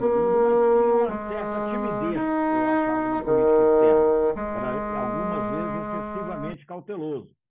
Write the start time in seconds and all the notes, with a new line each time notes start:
0.00 A#3
1.08 G#3
2.14 D#4
3.25 D#3
4.35 G#3